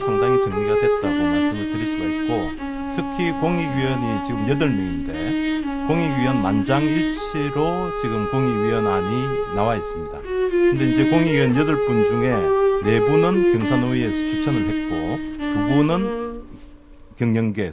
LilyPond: \new Staff \with { instrumentName = "viola" } { \time 4/4 \tempo 4 = 117 g'4 gis'4 d'4 dis'4~ | dis'4 cis'2.~ | cis'2 dis'4 cis'4~ | cis'4 dis'4 gis'2~ |
gis'1 | fis'8 f'8 dis'4 ais'8 gis'4. | g'4 gis'4 f'8 d'8 dis'4~ | dis'2 d'4 ais4 | }